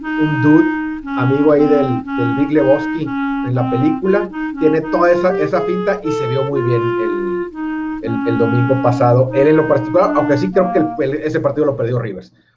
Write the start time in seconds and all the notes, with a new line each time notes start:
0.00 D#4
1.02 C#4
1.55 C4
2.03 C#4
2.52 D#4
3.02 C#4
3.52 C4
4.01 F4
4.30 D#4
4.52 C#4
4.79 D#4
5.04 F4
5.27 G4
5.50 G#4
6.02 A4
6.51 F4
7.50 D#4
8.02 C#4
9.27 D#4
10.00 D4
10.50 A#3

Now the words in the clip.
Un dude, amigo ahí del, del Big Lebowski en la película. Tiene toda esa, esa finta y se vio muy bien el, el, domingo pasado. Él en lo particular, aunque sí creo que ese partido lo perdió Rivers.